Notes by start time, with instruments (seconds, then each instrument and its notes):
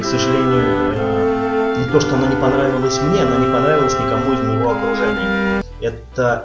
0.00 cello C4, clarinet E4, viola G4, oboe E5
0.44 cello B3, clarinet D4
0.94 cello A3, clarinet C4, viola A4, oboe F5
1.87 cello B3, clarinet D4, viola G4
2.80 cello C4, clarinet C4, oboe E5
4.67 cello G#3, viola G#4, oboe F5
5.16 cello G3, viola A#4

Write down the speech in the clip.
к сожалению, э, не то, что она не понравилась мне, она не понравилась никому из моего окружения. Это